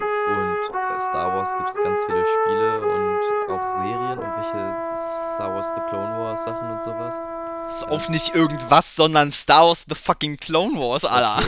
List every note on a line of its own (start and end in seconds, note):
0.00 0.70 G#4
0.72 1.75 F#4
1.75 2.09 G#4
2.09 2.79 A4
2.81 3.48 G#4
3.48 4.18 F#4
4.19 8.73 E4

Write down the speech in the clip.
Und äh, Star Wars gibt es ganz viele Spiele und auch Serien, irgendwelche Star Wars The Clone Wars Sachen und sowas. Ist auf nicht irgendwas, sondern Star Wars The fucking Clone Wars, Alter.